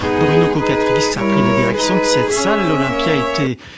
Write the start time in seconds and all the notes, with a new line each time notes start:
0.00 G#3 B3 D#4 G#4
0.56 D#4 G#4 B4
1.15 G3 E4 A#4 C#5
1.69 G#3 D#4 G#4 B4
2.29 C#4 E5
2.60 C4
2.87 A#3 C#5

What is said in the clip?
Bruno Cocatrix a pris la direction de cette salle. L'Olympia était